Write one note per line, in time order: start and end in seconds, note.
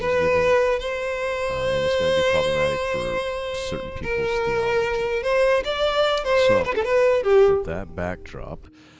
0.00 0.79 B4
0.79 4.01 C5
4.02 5.23 A#4
5.23 5.63 C5
5.64 6.24 D5
6.24 6.64 C5
6.64 6.74 B4
6.75 6.84 A4
6.84 7.23 B4
7.23 7.63 G4